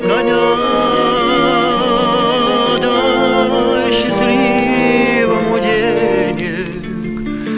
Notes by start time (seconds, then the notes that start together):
0.00 A#3 F4 A#4 C#5
0.56 C4 D#4 G#4 D#5
0.86 F#4
1.14 C#4 F4 F5
1.74 F#3 A#4 D#5
2.33 G#3 C4 G#4
2.63 F#4
2.92 A3 F4 F5
3.49 A#3 D5
4.08 G3 G4
4.63 D#3 C5
5.23 F3 A3 F4
5.80 D4 A#4
5.86 A#2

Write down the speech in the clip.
коня, счастливому денег